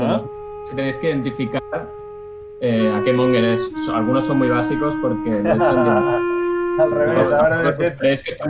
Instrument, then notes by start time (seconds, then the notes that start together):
clarinet
0.00 G#4
2.76 F#4
3.70 D#4
5.54 F4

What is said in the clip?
de los que tenéis que identificar eh, a qué monger es. Algunos son muy básicos porque lo he hecho. Al revés, ahora Pero de que Veréis que están